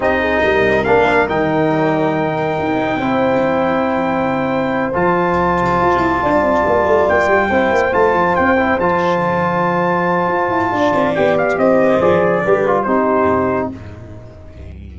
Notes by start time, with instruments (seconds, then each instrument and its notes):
0.00 tuba C4, trombone D#4, horn G4, trumpet D#5
0.20 horn G#4
0.42 tuba G3, horn A#4
0.83 tuba A#3, trombone D4, trumpet F5
1.28 tuba D#3, trombone D#4, trumpet G5
2.59 tuba D#4
2.97 tuba C4, trombone E4, horn C5
4.93 tuba F3, trombone F4, trumpet A5
5.80 tuba F4
5.97 tuba E4
6.22 tuba D4, horn D5
6.41 tuba C4
6.66 tuba A#3
6.86 tuba A3
7.08 tuba A#3, trumpet G5
7.27 tuba G3
7.50 tuba C4, trombone E4, horn C5
7.70 tuba A#3
7.92 tuba A3, trombone F4, trumpet A5
8.13 tuba F3
8.35 tuba C4, trumpet G5
8.56 trombone E4
8.79 tuba F3, trombone F4, trumpet A5
10.27 tuba F4
10.49 tuba E4
10.71 tuba D4, horn D5
10.94 tuba C4
11.14 tuba B3, trombone G4, trumpet G5
11.37 trumpet F5
11.57 tuba C4, horn C5, trumpet D#5
12.00 tuba F3, trombone G#4, trumpet D5
12.44 tuba G3, trombone G4, horn B4
12.66 trombone F4
12.82 tuba C4, trombone D#4, horn G4, trumpet C5